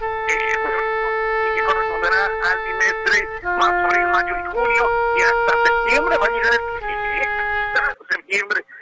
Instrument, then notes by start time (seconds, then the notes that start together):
oboe
0.00 A4
3.42 F4
4.55 A#4
6.81 G#4